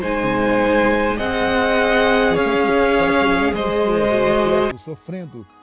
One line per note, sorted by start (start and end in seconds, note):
0.00 1.18 G#3
0.00 1.17 D#4
0.00 1.16 C5
0.00 1.18 G#5
1.16 2.36 C4
1.16 4.10 G#4
1.16 2.33 D#5
1.16 2.36 F#5
2.33 3.52 C#4
2.33 3.51 C#5
2.33 3.53 F5
3.52 4.70 G#3
3.52 4.71 C5
3.52 4.71 D#5
4.10 4.68 F#4